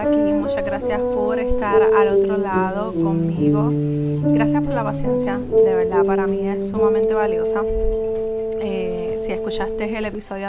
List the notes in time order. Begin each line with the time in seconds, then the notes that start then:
0.02 D4
0.42 C#4
0.81 B3
1.71 A3
2.10 G3
2.53 F#3
2.93 E3
3.37 D3
4.22 D4
4.64 C#4
5.04 B3
5.51 A3
5.91 G3
6.74 A3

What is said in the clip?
aquí, muchas gracias por estar al otro lado conmigo. Gracias por la paciencia, de verdad, para mí es sumamente valiosa. Eh, si escuchaste el episodio